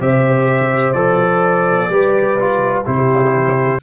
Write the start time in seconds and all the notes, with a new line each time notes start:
0.00 C3 G4 C5 E5
0.92 F3 A4 D5
1.89 G3 G4 B4
2.39 F4
2.84 C3 E4 G4 C5